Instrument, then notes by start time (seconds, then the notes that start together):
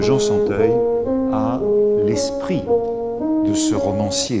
tuba
0.00 G#3
0.57 A#3
1.05 C4
1.60 G#3
2.12 C#4
2.66 A#3
3.19 D#4
3.73 C#4